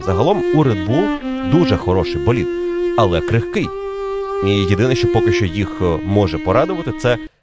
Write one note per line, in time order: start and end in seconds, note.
0.00 0.30 G4
0.31 0.61 F4
0.62 0.89 D#4
0.89 1.19 D4
1.20 1.80 C4
1.80 3.62 F4
3.62 4.83 G4
4.84 5.44 F4
5.45 7.27 D#4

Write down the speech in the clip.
Загалом у Red Bull дуже хороший болід, але крихкий. І єдине, що поки що їх е, може порадувати, це